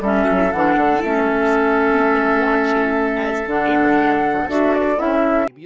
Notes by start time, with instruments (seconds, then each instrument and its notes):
0.00 bassoon G3, clarinet C#4, oboe A4, flute E5
0.30 bassoon F#3
0.52 bassoon E3, clarinet D4, flute F#5
0.76 bassoon D3
1.03 bassoon A3, clarinet C#4, flute E5
3.46 bassoon D3, clarinet D4, flute F#5
4.48 bassoon D4, clarinet F#4, flute E5
4.74 flute D5
4.97 bassoon C#4, clarinet E4, flute E5